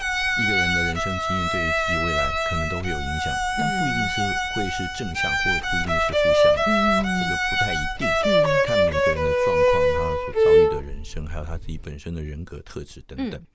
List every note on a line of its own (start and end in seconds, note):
0.00 0.94 F#5
0.95 2.82 E5
2.83 5.14 F#5
5.14 5.61 G5
5.62 5.86 F#5
5.88 6.11 E5
6.12 6.56 D5
6.56 7.03 E5
7.03 7.97 F#5
8.01 8.23 E5
8.23 8.45 D5
8.45 8.66 C#5
8.66 8.90 D5
8.92 9.15 C#5
9.16 10.33 B4
10.33 10.80 A4